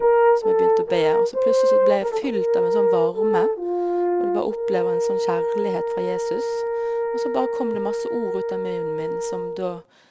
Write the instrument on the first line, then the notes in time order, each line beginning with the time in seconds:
horn
0.00 A#4
0.42 A4
0.87 A#4
1.33 C5
2.01 A#4
2.12 A4
2.24 A#4
3.14 A4
3.56 F4
4.48 A#4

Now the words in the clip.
som jeg begynte å be. Og så plutselig så ble jeg fylt av en sånn varme. Og du bare opplever en sånn kjærlighet fra Jesus. Og så bare kom det masse ord ut av munnen min som da